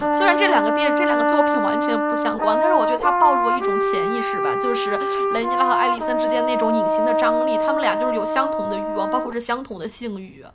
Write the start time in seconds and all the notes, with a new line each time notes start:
0.00 D4
2.40 D#4
3.02 F4
3.60 G4
5.40 F4
5.98 D#4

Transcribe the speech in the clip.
虽然这两个电这两个作品完全不相关，但是我觉得它暴露了一种潜意识吧，就是雷尼拉和艾丽森之间那种隐形的张力，他们俩就是有相同的欲望，包括是相同的性欲。